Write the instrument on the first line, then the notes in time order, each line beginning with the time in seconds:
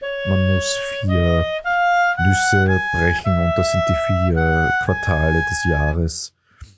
clarinet
0.01 C#5
1.07 D#5
1.63 F5
2.16 F#5
2.67 G#5
3.24 E5
4.35 F#5
4.86 G#5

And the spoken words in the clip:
man muss vier Nüsse brechen und das sind die vier Quartale des Jahres.